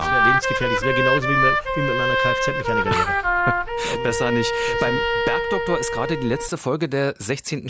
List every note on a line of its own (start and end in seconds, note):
0.01 0.41 G4
0.42 0.60 C5
0.60 0.80 B4
0.81 1.21 C5
1.21 1.61 D5
1.65 2.64 C5
2.64 2.84 A#4
2.84 3.05 A4
3.05 3.22 G4
3.22 3.63 F4
3.66 6.49 A#4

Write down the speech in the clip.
Das wäre lebensgefährlich. Das wäre genauso wie mit, wie mit meiner Kfz-Mechanikerlehre. Besser nicht. Beim nicht. Bergdoktor ist gerade die letzte Folge der 16.